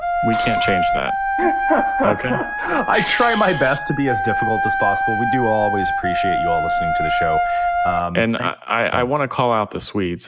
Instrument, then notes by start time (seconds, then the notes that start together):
flute
0.00 F5
1.05 G5
2.06 G#5
4.05 G5
6.02 F5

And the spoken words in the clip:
we can't change that. Okay. I try my best to be as difficult as possible. We do always appreciate you all listening to the show. Um, And I I, I want to call out the Swedes.